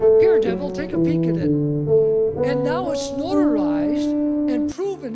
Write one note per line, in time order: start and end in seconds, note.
0.00 0.45 A3
0.45 0.91 F#3
0.93 1.39 E3
1.40 1.86 D3
1.86 2.33 A3
2.36 2.82 B3
2.82 3.29 C#4
3.29 4.70 D4